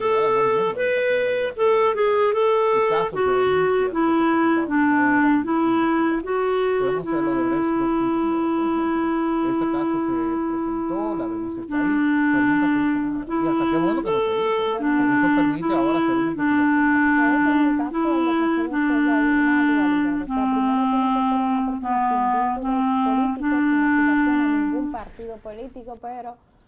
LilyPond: \new Staff \with { instrumentName = "clarinet" } { \time 4/4 \tempo 4 = 77 a'4 b'4 a'8 gis'8 a'4 | fis'4 e'4 d'4 e'4 | fis'4 e'2.~ | e'2. d'4~ |
d'4 e'4 a'4 d'4 | e'4 d'2 e'4 | d'2 c'2 | b4 c'4 d'2 | }